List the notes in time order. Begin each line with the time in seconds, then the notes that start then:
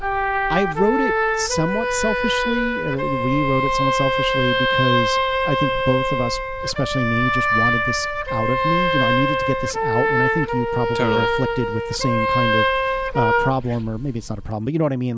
0.00 G4
0.74 A4
1.49 B4
2.97 C5
6.75 D5
8.26 C5
9.74 A4
10.47 A#4
11.99 C5
13.14 A#4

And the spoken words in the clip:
I wrote it somewhat selfishly, or we wrote it somewhat selfishly because I think both of us, especially me, just wanted this out of me. You know, I needed to get this out, and I think you probably totally. were afflicted with the same kind of uh, problem, or maybe it's not a problem, but you know what I mean.